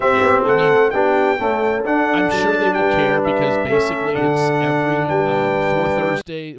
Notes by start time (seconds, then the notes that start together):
0.00 C4 G4 E5
0.21 B3
0.43 A3 A4 F#5
0.90 B3 D4 G4 G5
1.38 A3 C#4 A4
1.84 D4 F#5
2.30 F#3 A5
2.73 G3 B4 G5
3.24 E5
3.68 A3 C#4 A4
4.12 D3 D4 F#5
5.07 G3 B4 G5